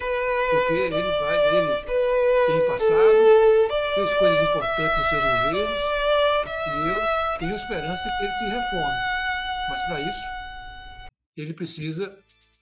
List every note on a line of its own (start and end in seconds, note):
0.00 0.90 B4
0.91 1.83 D5
1.87 2.79 B4
2.79 3.69 A4
3.69 4.61 D5
4.61 5.53 E5
5.53 6.45 D5
6.46 7.38 E5
7.41 11.09 F#5